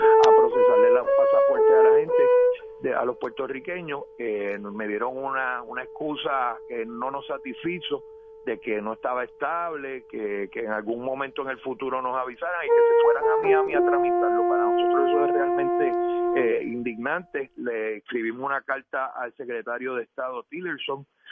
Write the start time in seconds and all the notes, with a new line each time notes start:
0.00 A4
0.51 B4
1.03 C#5
1.55 A4
2.08 B4
2.59 A4
12.67 A#4
13.21 A4
13.44 G4
13.73 F4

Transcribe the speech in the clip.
a procesarle los pasaportes a la gente, de, a los puertorriqueños, eh, me dieron una, una excusa que no nos satisfizo de que no estaba estable, que, que en algún momento en el futuro nos avisaran y que se fueran a Miami a tramitarlo. Para nosotros eso es realmente eh, indignante. Le escribimos una carta al secretario de Estado Tillerson